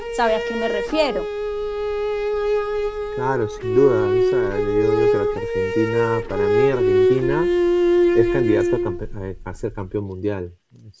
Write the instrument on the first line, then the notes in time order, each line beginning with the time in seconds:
viola
0.00 A#4
0.90 G#4
3.61 F#4
4.51 G#4
5.36 A#4
6.30 G#4
6.73 F#4
7.20 F4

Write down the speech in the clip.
sabe a qué me refiero. Claro, sin duda. O sea, yo creo que Argentina, para mí Argentina es candidato a, ser campeón mundial.